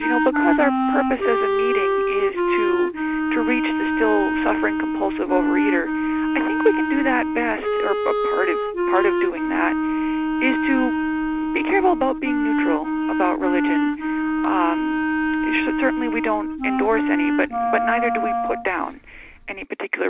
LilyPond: \new Staff \with { instrumentName = "clarinet" } { \time 4/4 \tempo 4 = 103 dis'8 d'8 c'4 g'2 | f'4 dis'2.~ | dis'4 d'4 dis'2~ | dis'4 gis'2 f'4 |
dis'1~ | dis'4 d'4 dis'4 d'4 | dis'1~ | dis'8 c'8 d'4 ais2 | }